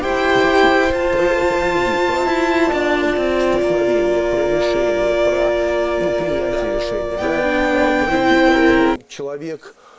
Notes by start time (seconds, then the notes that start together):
0.00 E4 G4 C5 G5
0.91 F4 A5
2.26 E4
2.72 D4 D5
3.16 C4
3.61 A#3 A#5
7.17 B3 E4 G5
7.42 D4
8.08 C4 E4 C5
8.52 A#4